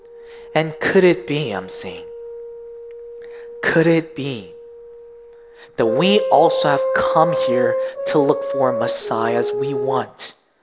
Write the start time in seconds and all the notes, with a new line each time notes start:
0.00 A#4
5.83 C5
7.94 C#5
9.01 G#4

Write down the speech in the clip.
And could it be, I'm saying, could it be that we also have come here to look for messiahs we want